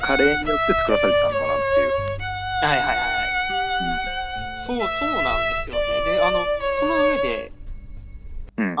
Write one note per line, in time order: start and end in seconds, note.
0.00 0.44 F#5
0.46 0.89 E5
0.89 1.31 D5
1.31 2.19 C#5
2.19 4.79 F#5
4.79 5.67 E5
5.72 6.60 D5
6.60 7.47 C#5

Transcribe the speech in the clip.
カレーによって作らされてたのかなっていう。はいはいはいはい。うんそう、そうなんですよね。で、あの、その上で、うん。